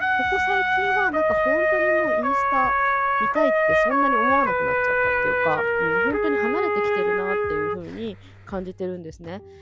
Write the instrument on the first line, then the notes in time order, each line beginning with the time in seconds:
trumpet
0.00 F#5
1.12 D#5
2.23 C#5
3.34 D#5
3.90 C#5
4.45 B4
5.57 A#4
6.13 G#4